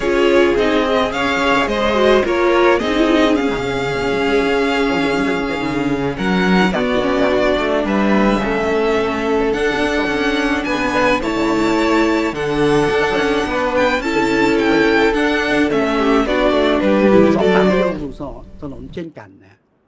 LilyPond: <<
  \new Staff \with { instrumentName = "violin" } { \time 4/4 \tempo 4 = 107 cis''4 dis''4 f''4 dis''4 | cis''4 dis''4 f''2~ | f''2. fis''4 | d''2 e''2~ |
e''4 fis''2 gis''4 | a''2 fis''2~ | fis''8 g''8 a''4 g''4 fis''4 | e''4 d''4 b'4 d''4 | }
  \new Staff \with { instrumentName = "violin" } { \time 4/4 gis'2 cis''4 c''4 | ais'4 gis'2.~ | gis'2. ais'4 | fis'2 b'4 a'4~ |
a'2. b'4 | cis''2 a'2 | b'4 a'2.~ | a'8 g'8 fis'4 g'4 a'8 c''8 | }
  \new Staff \with { instrumentName = "viola" } { \time 4/4 f'4 dis'8 gis'2 fis'8 | f'4 dis'4 cis'2~ | cis'1 | b8 cis'8 d'2 cis'4~ |
cis'4 d'2. | e'2 d'2~ | d'4 e'2 d'4 | cis'4 d'4. e'8 fis'4 | }
  \new Staff \with { instrumentName = "cello" } { \time 4/4 cis'4 c'4 cis'4 gis4 | ais4 c'4 cis'2~ | cis'2 cis4 fis4 | b4. a8 g4 a4~ |
a4 d'4 cis'4 b4 | a2 d4 d'8 cis'8 | b4 cis'2 d'4 | a4 b8 a8 g4 fis4 | }
>>